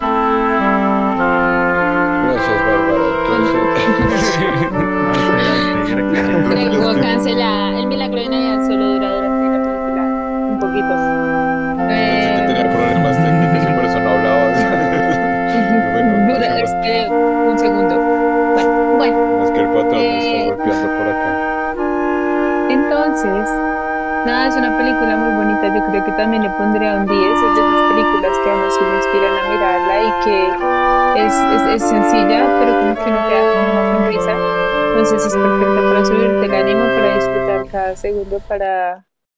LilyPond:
<<
  \new Staff \with { instrumentName = "flute" } { \time 4/4 \tempo 4 = 51 a'2 c''2 | d''4 b'2 e''4~ | e''4 g''4 f''2~ | f''1~ |
f''4. g''4 gis''4 g''8~ | g''2. ais''4~ | ais''4 a''4 g''4 f''4 | e''4 d''2 e''4 | }
  \new Staff \with { instrumentName = "oboe" } { \time 4/4 e'4 f'4 g'8 ais'8 a'8 g'8 | a'4 g'2.~ | g'2 a'2~ | a'2~ a'8 ais'4.~ |
ais'1~ | ais'2. d''4 | c''2 d''8 e''8 a'8 b'8 | cis''4 c''4 b'4 c''4 | }
  \new Staff \with { instrumentName = "clarinet" } { \time 4/4 c'4. d'8 e'2 | d'2. c'4~ | c'1~ | c'2~ c'8 d'4.~ |
d'4. dis'4 f'4 dis'8~ | dis'2. f'4 | g'4 f'4. e'8 f'8 g'8 | a'2 g'2 | }
  \new Staff \with { instrumentName = "bassoon" } { \time 4/4 a8 g8 f4 e2 | fis4 g2 c'4~ | c'4 e4 f2~ | f2~ f8 ais4.~ |
ais4. dis'4 d'4 dis'8~ | dis'2. d'4 | e'4 f'4 b8 cis'8 d'4 | a8 g8 f8 d8 g4 c4 | }
>>